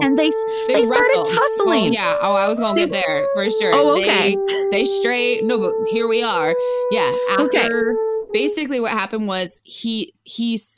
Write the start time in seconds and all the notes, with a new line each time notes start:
0.00 A4
2.01 D5
2.57 E5
2.88 C#5
3.43 A4
4.01 G4
5.16 A4
6.30 B4
7.70 A4
8.29 G#4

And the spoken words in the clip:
and they they, started oh, tussling. Oh yeah. Oh, I was gonna get there for sure. Oh, okay. They, they straight. No, but here we are. Yeah. Okay. After basically what happened was he he